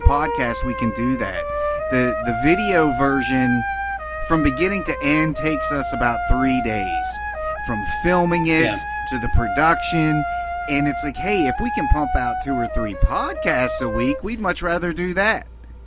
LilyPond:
\new Staff \with { instrumentName = "flute" } { \time 4/4 \tempo 4 = 135 ais'4 c''2 d''4 | dis''4 f''2 g''4~ | g''4 dis''2 c''4 | dis''4 f''2 fis''4 |
gis''8 dis''8 gis''4. a''8 gis''4~ | gis''4 f''2.~ | f''4 fis''4 gis''4 fis''4 | f''8 dis''8 cis''4 dis''4 c''4 | }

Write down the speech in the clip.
podcast we can do that. The the video version from beginning to end takes us about three days from filming it Yeah. to the production. And it's like hey if we can pump out two or three podcasts a week we'd much rather do that.